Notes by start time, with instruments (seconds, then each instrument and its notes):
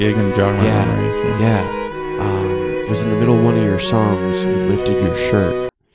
0.00 cello B3, viola D#4, violin F#4 B4
0.50 cello A#3
0.96 cello G#3, violin G#4
1.44 violin A#4
1.90 cello D#3, viola F#4, violin B4
2.87 cello E3, viola G#4, violin C#5
3.79 cello F#3, viola F#4, violin A#4
4.74 cello B2, violin B4 D#5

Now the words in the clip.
You can jog my Yeah. memory if you. Yeah. Um, it was in the middle of one of your songs. You lifted your shirt